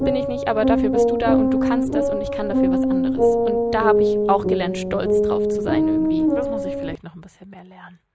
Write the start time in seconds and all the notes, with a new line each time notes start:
0.00 C#4
0.61 C4
0.93 A#3
1.25 C4
1.92 C#4
2.52 C4
3.18 A#3
3.79 G#3
4.44 F#3
5.04 G#3
5.67 D#4
6.27 C#4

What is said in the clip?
bin ich nicht, aber dafür bist du da und du kannst das und ich kann dafür was anderes. Und da habe ich auch gelernt, stolz drauf zu sein irgendwie. Das muss ich vielleicht noch ein bisschen mehr lernen.